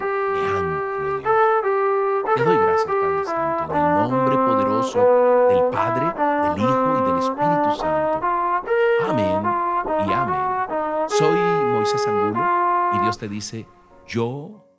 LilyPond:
\new Staff \with { instrumentName = "trombone" } { \time 4/4 \tempo 4 = 146 g'2. a'4 | g'4. a'16 ais'16 a'4 g'4 | e'4 d'4 c'2 | b2 e'4 d'4 |
c'2 d'4 dis'4 | f'4 ais'4 dis'4 f'4 | dis'8 f'8 fis'4 dis'4 gis'4~ | gis'2 f'2 | }